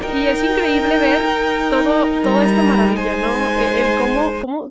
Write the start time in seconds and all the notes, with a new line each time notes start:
0.00 D#4 A#4 G5
2.23 G3 A#5
2.96 G#3 C5 G#5